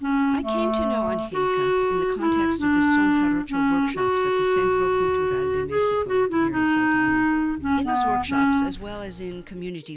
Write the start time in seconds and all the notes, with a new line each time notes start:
0.00 C#4
0.42 A3
1.31 F#4
2.18 E4
2.58 D4
3.49 C#4
3.93 F#4
5.68 G#4
6.06 F#4
6.29 E4
6.50 D#4
7.60 C#4
7.82 B3
8.27 C#4